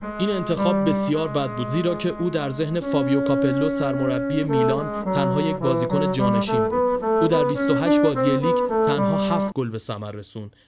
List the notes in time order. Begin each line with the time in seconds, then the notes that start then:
0.02 G#3
0.56 G3
1.12 G#3
2.79 C#4
4.48 A3
4.76 G#3
5.04 F#3
5.60 E3
5.89 F#3
6.17 G3
6.46 A3
6.69 B3
7.01 A3
7.30 B3
7.53 C#4
7.84 D4
8.14 C4
8.41 B3
8.68 A3
8.95 G3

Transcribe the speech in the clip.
این انتخاب بسیار بد بود زیرا که او در ذهن فابیو کاپلو سرمربی میلان تنها یک بازیکن جانشین بود او در 28 بازی لیگ تنها 7 گل به ثمر رسوند